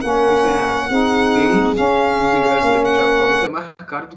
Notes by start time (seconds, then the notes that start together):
0.00 A#3 C#4 A#4 F#5
0.89 C4 D#4 G#4
1.74 C#4 F5
2.62 A#3 A#4
2.84 F#5